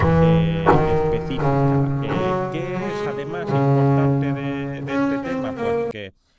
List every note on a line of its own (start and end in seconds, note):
0.00 0.68 E3
0.71 1.41 D#3
1.41 2.11 C#3
2.12 2.80 F#3
2.80 3.49 G#3
3.49 4.88 C#3
4.88 5.23 C#4
5.23 5.57 C4
5.57 5.91 A#3